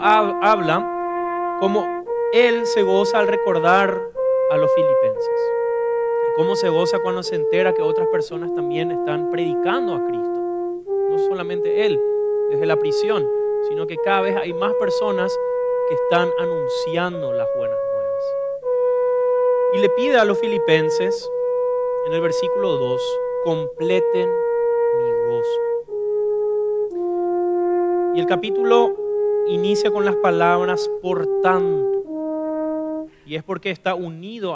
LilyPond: \new Staff \with { instrumentName = "horn" } { \time 4/4 \tempo 4 = 58 f'2 ais'2 | c''4 ais'2 a'4 | f'2~ f'8 g'8 gis'4~ | gis'4. ais'8 b'2~ |
b'8 cis''4. b'4. ais'8~ | ais'8 b'2~ b'8 ais'4~ | ais'4 gis'4 f'4. g'8 | gis'2 g'4 dis'4 | }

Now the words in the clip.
habla como él se goza al recordar a los filipenses. Cómo se goza cuando se entera que otras personas también están predicando a Cristo. No solamente Él, desde la prisión, sino que cada vez hay más personas que están anunciando las buenas nuevas. Y le pide a los filipenses, en el versículo 2, completen mi gozo. Y el capítulo inicia con las palabras, por tanto. Y es porque está unido